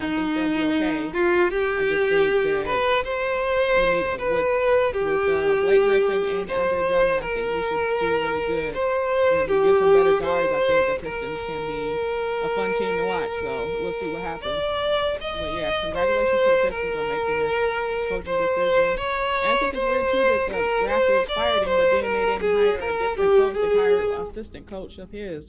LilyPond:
\new Staff \with { instrumentName = "violin" } { \time 4/4 \tempo 4 = 79 dis'4. f'8 g'4. b'8 | c''4. b'4 g'4.~ | g'8 c''4 ais'2 c''8~ | c''8 g'4 c''4 ais'4.~ |
ais'2. d''4 | dis''4 c''4 ais'2 | c''4 cis''4 c''4 ais'8 c''8 | d''8 c''8 ais'8 gis'8 ais'8 g'8 gis'4 | }